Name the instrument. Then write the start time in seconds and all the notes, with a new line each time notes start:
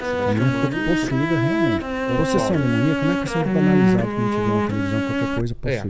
cello
0.00 B3
0.38 C#4
0.72 D#4
1.10 E4
1.80 C4
2.54 C#4
3.26 A#3
3.44 F#3
4.01 G#3
4.70 C#4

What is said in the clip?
A menina chamando... ficou possuída realmente. Com Possessão qual? demoníaca não é coisa banalizada como a gente vê na televisão, qualquer coisa É, possui.